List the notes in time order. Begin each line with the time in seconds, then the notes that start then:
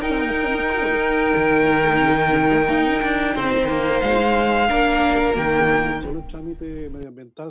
0.00 D#4 A#4 G5
1.36 D#3
2.68 D#4
3.02 D4
3.34 C4 C5
3.68 A#3
4.00 G#3 F5
4.67 A#3 D4 A#4
5.33 D#3 A#3 G5